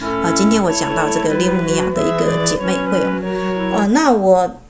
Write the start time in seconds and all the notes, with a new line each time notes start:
0.00 A2 C#4 E4 A4
0.65 A3 E4 A4 C#5
1.27 G3 B4
1.61 F#3 F#4
1.92 E3 G#4 E5
2.25 D5
2.58 F#3 C#4 C#5
2.87 B4
3.21 F#4 A#4 C#5
3.55 E4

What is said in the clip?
啊，今天我讲到这个列穆尼亚的一个姐妹会哦，呃，那我。